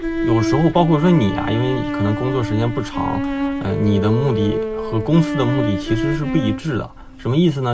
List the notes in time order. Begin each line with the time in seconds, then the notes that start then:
0.00 E4
0.75 D4
2.92 C#4
3.67 A3
5.12 D4
5.86 E4
6.22 C4